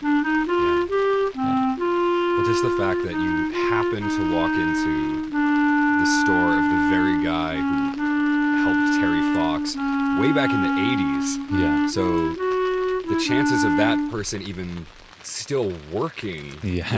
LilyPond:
\new Staff \with { instrumentName = "clarinet" } { \time 4/4 \tempo 4 = 136 d'8 dis'8 f'4 g'4 c'4 | f'2. dis'4 | f'4 dis'2. | d'1~ |
d'4 cis'4 d'2~ | d'2 cis'2~ | cis'2 d'4 e'4 | fis'4. e'8 d'2 | }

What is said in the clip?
Yeah. Yeah. Well, just the fact that you happen to walk into the store of the very guy who helped Terry Fox way back in the 80s. Yeah. So the chances of that person even still working Yeah.